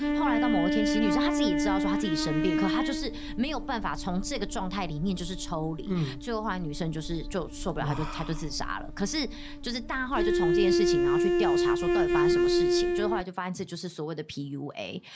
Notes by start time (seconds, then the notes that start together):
0.00 D4
2.03 D#4
3.04 D4
10.16 F4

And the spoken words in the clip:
后来到某一天，其实女生她自己也知道说她自己生病，可她就是没有办法从这个状态里面就是抽离。嗯，最后后来女生就是就受不了，她就她就自杀了。可是 就是大家后来就从这件事情，然后去调查说到底发生什么事情，就是后来就发现这就是所谓的 PUA。